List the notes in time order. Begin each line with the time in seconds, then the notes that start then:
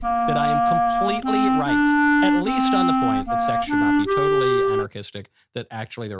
0.02 A#3
1.22 C4
1.65 D4
2.43 C4
3.25 A#3
3.66 D4
4.05 G4